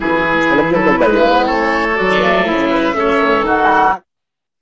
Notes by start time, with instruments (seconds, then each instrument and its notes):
0.00 bassoon E3, clarinet E4, oboe G#4, flute B4
0.73 bassoon F#3, oboe A4
1.00 bassoon G#3, oboe B4
1.46 bassoon A3, oboe A4, flute C#5
1.95 bassoon F#3, clarinet F#4, flute D5
2.44 bassoon C#3, clarinet E4, flute E5
2.70 oboe B4
2.93 bassoon C#4, clarinet A4, oboe C#5
3.42 bassoon D#4, oboe F#4, flute F#5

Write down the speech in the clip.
games. Alam niyo pa ba yun? Yes. Yes, Space oo. Impact.